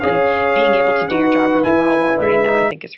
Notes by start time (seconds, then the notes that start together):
0.00 C#4 G#4 C#5 F5
1.07 D#4 F#4 B4 F#5
1.63 E4 G#5
2.19 G#3 E5
2.46 D#4